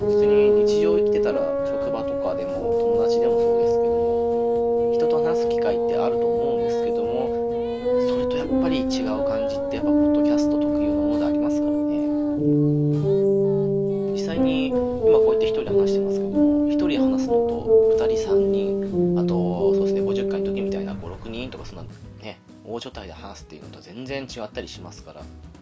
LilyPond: \new Staff \with { instrumentName = "tuba" } { \time 4/4 \tempo 4 = 92 gis2 cis'2 | ais1~ | ais1 | b4 c'4 cis'4 d'4~ |
d'2. d4 | g2 c'8 b8 a4 | g4 d'4 c'8 ais8 a4 | g4 f4 g2 | }